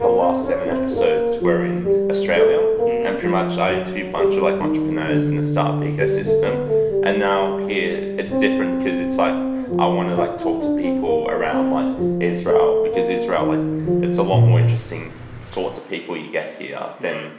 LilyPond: \new Staff \with { instrumentName = "tuba" } { \time 4/4 \tempo 4 = 130 ais8 c'8 cis'8 c'8 ais4 f4 | g4 a4 ais4 f4 | fis4 g4 dis4 d4~ | d4 g8 a8 b8 a8 g4~ |
g2 c'2~ | c'4 f4 f'8 e'8 d'8 c'8 | ais4 c'4 f4 a4 | ais4 dis4 f4 ais,4 | }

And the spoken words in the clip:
The last seven episodes were in Australia, mm-hmm. and pretty much I interviewed a bunch of like entrepreneurs in the startup ecosystem. And now here it's different because it's like I want to like talk to people around like Israel because Israel like it's a lot more interesting sorts of people you get here than right.